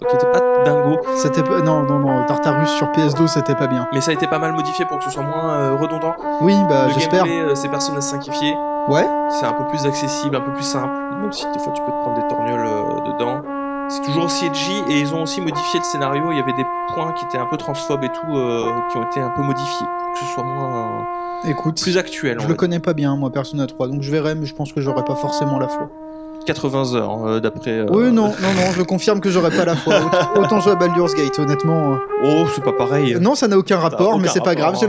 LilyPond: \new Staff \with { instrumentName = "trombone" } { \time 4/4 \tempo 4 = 58 b4 c'4 d'4 e'4 | fis'4 e'4 d'4 cis'4 | d'2 cis'4 d'4~ | d'4 cis'2 f'4~ |
f'4 e'4 f'2~ | f'4 dis'2. | d'4 dis'2.~ | dis'4 f'4 g'4 gis'8 g'8 | }